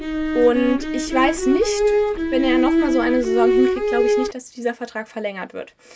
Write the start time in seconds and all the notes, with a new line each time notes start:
0.00 D#4
0.53 C#4
0.81 D#4
1.10 E4
1.37 F#4
1.61 G#4
2.16 E4
3.23 F#4
3.75 G#4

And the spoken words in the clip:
Und ich weiß nicht, wenn er nochmal so eine Saison hinkriegt, glaube ich nicht, dass dieser Vertrag verlängert wird.